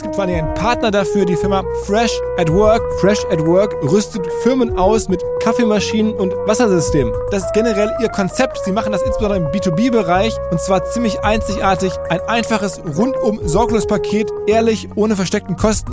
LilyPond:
\new Staff \with { instrumentName = "horn" } { \time 4/4 \tempo 4 = 130 dis'2 gis'4. ais'8 | b'1~ | b'4 ais'4 fis'4 b'4~ | b'8 ais'8 b'2. |
e''4. f''8 dis''8 cis''8 c''4 | cis''1~ | cis''1 | c''4 gis'2. | }